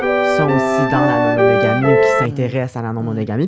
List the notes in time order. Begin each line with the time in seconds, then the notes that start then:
0.00 B3 G4 D5 G5
0.47 C4 E5 A5
0.91 D4 F#4 D5
1.37 G3 G4 G5
1.81 A3 A4 C5 E5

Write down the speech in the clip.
sont aussi dans la non-monogamie ou qui s'intéressent à la non-monogamie.